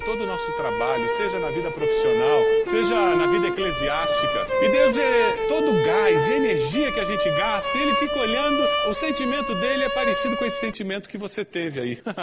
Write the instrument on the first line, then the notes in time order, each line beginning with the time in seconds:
violin
0.00 A#4
1.78 A4
2.66 F4
3.58 D5
4.48 C5
4.93 A#4
5.36 A4
6.72 D5
7.62 C#5
8.06 D5
8.93 C#5